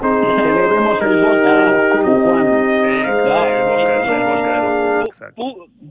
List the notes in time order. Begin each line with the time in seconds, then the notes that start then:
0.00 C4 D#4 G#4 C5
0.51 C#4
1.00 D#4 G4 A#4
2.03 C4 D#5
3.03 G#3 C5 F5
4.06 A#3 D4 A#4
4.58 G#4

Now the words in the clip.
Y te debemos el vodka de Moscú, Juan. el vodka, de Moscú, exacto.